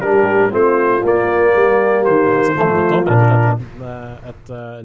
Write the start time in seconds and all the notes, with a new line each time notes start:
0.00 G3 D4 G4 A#4
0.50 A3 C4 F4 C5
1.03 A#3 D5
1.52 G3 G4
2.04 D#3 C5
2.53 F3 A3 F4
3.05 A#2 D4 A#4